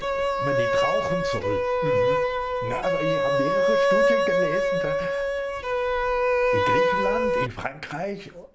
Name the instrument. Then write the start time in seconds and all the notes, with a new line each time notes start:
violin
0.00 C#5
1.41 B4
2.82 C#5
5.62 B4